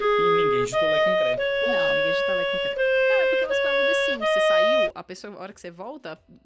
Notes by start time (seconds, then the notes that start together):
0.00 G#4
0.72 D#5
1.37 C#5
2.77 C5
3.49 C#5
4.20 D#5